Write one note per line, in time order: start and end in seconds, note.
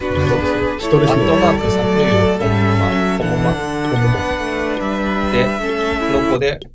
0.00 0.79 B3
0.00 0.81 D4
0.00 0.39 F#4
0.00 0.80 B4
0.39 0.77 G#4
0.77 1.21 A3
0.77 1.62 E4
0.77 3.97 A4
0.77 1.57 C#5
1.21 1.61 G3
1.57 2.39 F#3
1.57 2.40 A3
1.57 2.37 D5
2.39 2.79 G3
2.39 3.20 C#4
2.39 3.20 E5
2.82 3.20 F#3
3.20 3.58 E3
3.20 5.60 D4
3.20 4.80 F#5
3.58 3.98 D3
4.00 4.38 B3
4.00 5.60 B4
4.38 4.78 A3
4.80 5.58 G3
4.80 6.36 E5
5.58 6.36 A3
5.58 6.36 C#4
5.58 6.00 A4
6.00 6.36 E4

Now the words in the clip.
た。そうですね。人ですね。アットマーク作湯ほんま、ほもまほんま。で、の子で、